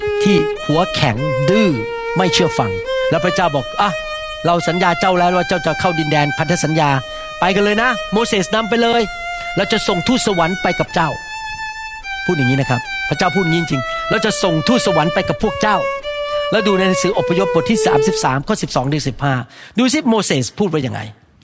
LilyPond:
\new Staff \with { instrumentName = "violin" } { \time 4/4 \tempo 4 = 105 gis'4 dis''4 c''4 ais'4~ | ais'4 c''8 d''8 dis''2 | f''4 g''2. | dis''2. f''4~ |
f''2 fis''4 a''4~ | a''4 g''4 a''8 g''8 fis''4 | e''4 d''2 cis''4 | d''4 cis''4 b'4 a'4 | }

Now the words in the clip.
ที่หัวแข็งดื้อไม่เชื่อฟังแล้วพระเจ้าบอกอะเราสัญญาเจ้าแล้วว่าเจ้าจะเข้าดินแดนพันธสัญญาไปกันเลยนะ โมเสสนำไปเลยเราจะส่งทูตสวรรค์ไปกับเจ้าพูดอย่างนี้นะครับ พระเจ้าพูดอย่างนี้จริงๆเราจะส่งทูตสวรรค์ไปกับพวกเจ้าแล้วดูในหนังสืออพยพบทที่ 33ข้อ12ถึง 15 ดูสิโมเสสพูดว่ายังไง